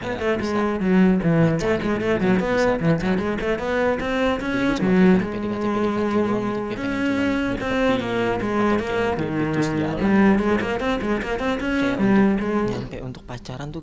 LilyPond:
\new Staff \with { instrumentName = "cello" } { \time 4/4 \tempo 4 = 150 b8 a8 gis4 fis4 e4 | a8 gis8 a8 fis8 b4 e8 fis8 | gis8 a8 b4 c'4 cis'4 | fis4 gis2.~ |
gis4 cis'2 c'4 | ais4 gis4 ais4 dis4~ | dis4 g4 gis8 ais8 c'8 gis8 | ais8 c'8 cis'4 g4 gis4 | }